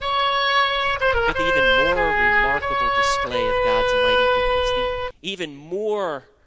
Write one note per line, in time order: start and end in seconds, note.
0.00 0.99 C#5
1.00 1.14 C5
1.14 1.30 A#4
1.35 1.95 C5
1.95 2.61 G#4
2.61 3.27 C#5
3.30 5.11 B4